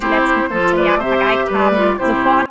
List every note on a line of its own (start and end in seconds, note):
0.00 0.51 C4
0.00 0.51 E4
0.00 0.48 G4
0.00 0.74 C5
0.50 0.96 F3
0.50 1.02 F4
0.50 0.75 A4
0.75 0.99 B4
0.75 1.01 D5
0.96 1.46 C3
0.96 1.76 G4
0.96 1.46 C5
0.96 1.50 E5
1.46 1.99 G3
1.46 1.95 B4
1.46 1.98 D5
1.76 1.98 F4
1.98 2.46 C3
1.98 2.46 E4
1.98 2.46 G4
1.98 2.46 C5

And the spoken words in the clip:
die letzten 15 Jahre vergeigt haben, sofort